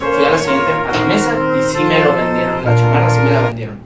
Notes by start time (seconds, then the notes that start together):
0.00 A#3 C#4 C5 C#5
0.46 F4 A#4
0.87 D#3 F#4 C5
1.33 C4
1.74 F3 F4 A4
2.18 D#4
2.63 A#2 D4 F4 A#4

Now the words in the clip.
Fui a la siguiente, a la mesa y sí me lo vendieron, la chamarra sí me la vendieron.